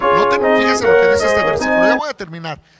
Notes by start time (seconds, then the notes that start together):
0.00 C#4 F4 G#4 C#5
0.39 C4 D#4 D#5
0.62 G#4
0.82 A#3 A#4 C#5 F#5
1.19 G#3 G#4 C5 D#5
1.37 C#5
1.43 A#3
1.59 C4 D#4 D#5 G#5